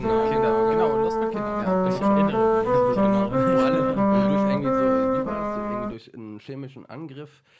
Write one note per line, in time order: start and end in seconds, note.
0.02 1.33 A3
1.33 1.64 G#3
1.64 1.97 F#3
2.00 2.31 G3
2.31 2.64 A3
2.64 2.94 B3
2.94 3.27 G3
3.31 3.95 C4
3.95 4.61 G3
4.62 5.25 C4
5.25 5.91 G#3